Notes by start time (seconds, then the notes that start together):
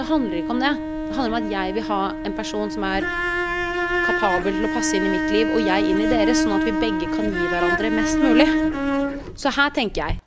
0.00 D#4
3.01 F4
4.41 D#4
7.33 F4
7.78 D#4
8.72 C#4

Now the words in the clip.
det handler ikke om det. Det handler om at jeg vil ha en person som er kapabel til å passe inn i mitt liv, og jeg inn i deres, sånn at vi begge kan gi hverandre mest mulig. Så her tenker jeg,